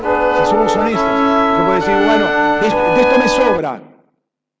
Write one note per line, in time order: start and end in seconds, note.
0.00 0.91 B3
0.00 0.91 D4
0.00 0.90 G#4
0.00 0.48 B4
0.49 0.90 A4
0.90 1.81 C#4
0.90 1.79 E4
0.90 2.69 A4
0.90 1.80 E5
1.79 3.58 D4
1.79 2.71 D4
1.79 2.69 F#5
2.69 3.59 B3
2.69 3.59 B4
2.69 3.58 G#5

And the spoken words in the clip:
Si somos honestos. Yo puedo decir, bueno, de esto, me sobra.